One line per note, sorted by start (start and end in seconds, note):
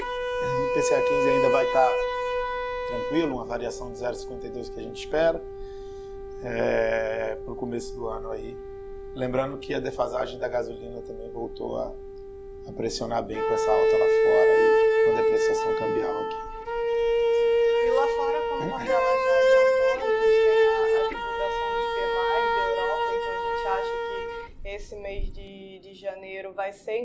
0.00 3.32 B4
3.32 13.32 G4
13.33 16.65 A4
16.65 18.85 A#4
18.85 19.96 C5
20.00 21.11 A4
21.13 24.46 A#4